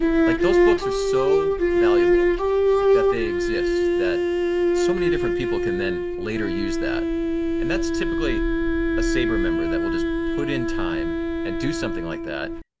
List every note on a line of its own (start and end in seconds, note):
0.00 0.39 E4
0.39 0.78 F4
0.80 1.59 G4
1.59 2.38 F4
2.38 3.16 G4
3.16 6.32 F4
6.33 12.62 E4